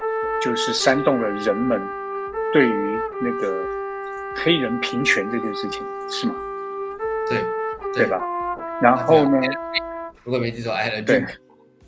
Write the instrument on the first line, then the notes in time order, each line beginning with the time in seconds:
trombone
0.00 A4
0.79 G4
2.33 A4
3.11 G4
6.98 A4
7.81 G4
8.18 F4
8.58 E4